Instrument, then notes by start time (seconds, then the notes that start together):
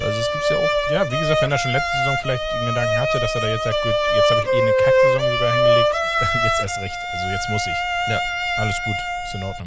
violin
0.00 D5
1.09 D#5
1.50 F5
2.23 D#5
3.70 D5
4.45 C5
5.19 D5
5.92 E5
6.67 F5